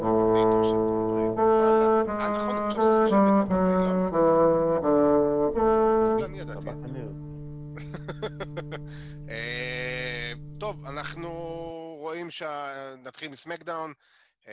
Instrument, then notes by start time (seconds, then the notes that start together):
bassoon
0.00 A2
1.35 A3
2.06 G#3
2.75 A3
3.09 G3
3.49 F#3
4.11 E3
4.81 D3
5.54 A3
6.19 D3